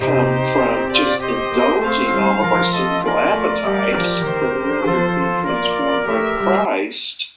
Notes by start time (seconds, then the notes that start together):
0.00 C3 D#4 G4 C5
0.60 C4
0.90 F4 D5
1.19 G4 C5 D#5
1.51 A#3
1.79 A3 C4 F5
2.12 G3
2.40 F3 F4 A#4
2.72 A4 D#5
3.05 A#3 A#4 D5
3.33 A3
3.63 G3 G4
3.96 F3
4.22 D#3 C5
4.84 F3 F4 A4
5.44 A#3 A#4 D5
6.04 A3 G4 E5
6.38 G3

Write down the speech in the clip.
come from just indulging all of our sinful appetites, rather being transformed by Christ,